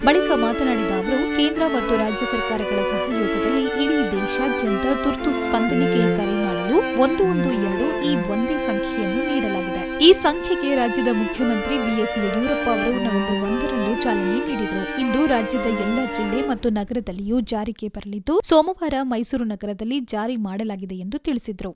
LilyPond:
<<
  \new Staff \with { instrumentName = "violin" } { \time 4/4 \tempo 4 = 116 d''4 e''4 fis''4 e''4 | fis''4 d''4 e''4 fis''4 | g''4 e''4 f''2 | g''2 a''2 |
g''1 | a''2 f''2 | g''4 ais''4 a''2 | g''2 f''2 | }
  \new Staff \with { instrumentName = "violin" } { \time 4/4 a'2.~ a'8 b'8 | cis''4 b'4 a'2 | g'2 f'4 a'4 | d''4 c''2.~ |
c''1~ | c''2 d''2~ | d''2 dis''4 ais'4~ | ais'4 c''2 ais'8 gis'8 | }
  \new Staff \with { instrumentName = "viola" } { \time 4/4 fis'4 e'4 d'4 cis'4 | fis'2 e'4 d'4~ | d'4 c'2 f'4~ | f'4 e'4 f'2 |
e'1 | f'2 a'4 ais'4 | d'4 g'2 f'4 | dis'2. d'4 | }
  \new Staff \with { instrumentName = "cello" } { \time 4/4 d'4 cis'4 d'4 a4 | ais4 b4 cis'4 d'4 | b4 c'4 a4 f4 | ais4 c'4 f8 g8 a8 f8 |
c'1 | f'4. e'8 d'8 c'8 ais8 a8 | ais8 a8 g4 c'4 d'4 | dis'8 d'8 c'8 ais8 gis4 ais4 | }
>>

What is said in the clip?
ಬಳಿಕ ಮಾತನಾಡಿದ ಅವರು ಅವರು ಕೇಂದ್ರ ಮತ್ತು ರಾಜ್ಯ ಸರ್ಕಾರಗಳ ಸಹಯೋಗದಲ್ಲಿ ಇಡೀ ದೇಶಾದ್ಯಂತ ತುರ್ತು ಸ್ಪಂದನಿಕೆ ಕರೆ ಮಾಡಲು ಒಂದು ಒಂದು ಎರಡು ಈ ಒಂದೇ ಸಂಖ್ಯೆಯನ್ನು ನೀಡಲಾಗಿದೆ. ಈ ಸಂಖ್ಯೆಗೆ ರಾಜ್ಯದ ಮುಖ್ಯಮಂತ್ರಿ ಬಿಎಸ್ ಯಡಿಯೂರಪ್ಪ ಅವರು ನವೆಂಬರ್ ಒಂದರಂದು ಚಾಲನೆ ನೀಡಿದರು. ಇಂದು ರಾಜ್ಯದ ಎಲ್ಲ ಜಿಲ್ಲೆ ಮತ್ತು ನಗರದಲ್ಲಿಯೂ ಜಾರಿಗೆ ಬರಲಿದ್ದು, ಸೋಮವಾರ ಮೈಸೂರು ನಗರದಲ್ಲಿ ಜಾರಿ ಮಾಡಲಾಗಿದೆ ಎಂದು ತಿಳಿಸಿದರು.